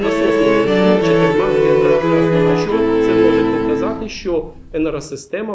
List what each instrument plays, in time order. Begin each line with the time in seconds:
0.00 cello A3, viola E4, violin A4 C#5
0.34 cello G#3
0.66 cello F#3, viola D4, violin D5
1.00 cello E3, viola E4, violin C#5
1.33 cello D3, viola F#4, violin B4
2.00 cello E3, viola E4, violin G#4
2.31 viola D4
2.66 cello A2, viola C4, violin E4 A4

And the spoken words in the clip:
насосному режимі чотирма гідроагрегатами. А що це може казати? Що енергосистема